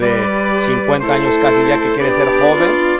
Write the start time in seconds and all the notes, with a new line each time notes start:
0.00 G3 G4 B4 D5
0.99 A3 E4 A4 C5
1.97 B3 D4 G4 D5
2.51 F4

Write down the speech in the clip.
de 50 años casi ya que quiere ser joven